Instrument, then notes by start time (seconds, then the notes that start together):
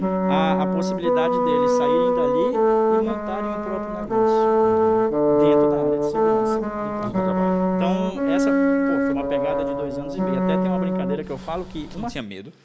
bassoon
0.00 F#3
1.01 B3
2.51 A3
3.05 G#3
4.08 A3
5.09 D3
6.12 A3
6.60 G#3
7.12 F#3
8.13 C#4
9.16 C#3
10.16 F#3